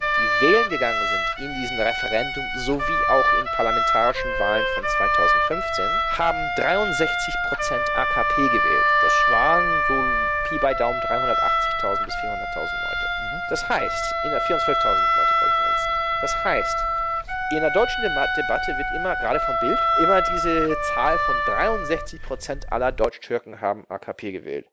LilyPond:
\new Staff \with { instrumentName = "oboe" } { \time 4/4 \tempo 4 = 87 d''4 e''4 fis''2 | d''4 e''4 c''4 d''4 | e''4 f''2 d''4~ | d''2.~ d''8 e''8~ |
e''4. f''2~ f''8 | e''1~ | e''4 fis''2. | e''2 d''2 | }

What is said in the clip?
die wählen gegangen sind in diesen Referendum sowie auch in parlamentarischen Wahlen von 2015, haben 63 Prozent AKP gewählt. Das waren so Pi bei Daumen 380.000 bis 400.000 Leute. Das heißt, in der 412.000 Leute, glaube ich, in der letzten. Das heißt, in der deutschen Dema- Debatte wird immer, gerade von Bild, immer diese Zahl von 63 Prozent aller Deutsch-Türken haben AKP gewählt,